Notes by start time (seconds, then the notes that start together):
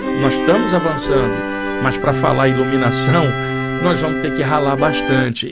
0.00 C4 D#4 G4 C5
0.51 F#3 A4
0.76 D4
1.01 G3 G4 B4
2.00 C3 C4 E5
3.78 C4
4.77 B3 D4 G5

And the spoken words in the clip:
Nós estamos avançando, mas para falar iluminação, nós vamos ter que ralar bastante.